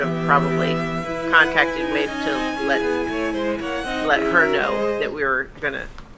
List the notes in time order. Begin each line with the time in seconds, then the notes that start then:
0.00 E3 B3 G4 E5
1.02 E4 B4
1.29 F#5
1.56 G#5
1.79 D#4
2.05 C#4 D#4 D#5
2.33 C4
2.54 C#4 E4 G#4
2.80 B3
3.08 A3 C#5
3.32 G#3 C5
3.59 A#3 C#5 F#5
3.84 C4 D#4 D#5
4.09 C#4 E4 G#4 E5
4.37 F#4 A#4
4.59 G#3 G#4 C5 D#5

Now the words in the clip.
have probably contacted Wave to let let her know that we were going to